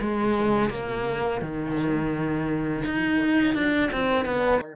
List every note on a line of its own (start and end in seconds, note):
0.00 0.69 G#3
0.69 1.41 A#3
1.41 2.83 D#3
2.84 3.54 D#4
3.54 3.90 D4
3.92 4.25 C4
4.25 4.60 B3